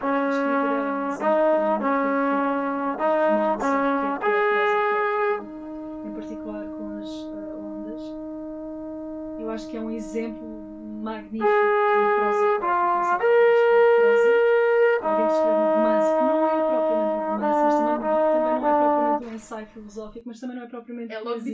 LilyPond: \new Staff \with { instrumentName = "trombone" } { \time 4/4 \tempo 4 = 100 cis'2 dis'4 cis'4~ | cis'4 dis'4 cis'4 gis'4~ | gis'4 dis'2.~ | dis'1~ |
dis'2. gis'4~ | gis'4 f'4 ais'2~ | ais'4 dis'2.~ | dis'4 d'4 dis'4 d'4 | }